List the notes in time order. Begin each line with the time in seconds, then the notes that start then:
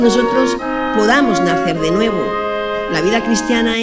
0.00 A#3 F#4 C#5 F#5
0.14 A#5
0.32 F4
0.57 C4 D#4 D#5 G#5
1.14 C#4 F4 C#5 F5
1.43 F#4
1.73 G#3 G#4 C5 D#5
2.87 G#5
3.19 D#4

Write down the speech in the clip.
nosotros podamos nacer de nuevo. La vida cristiana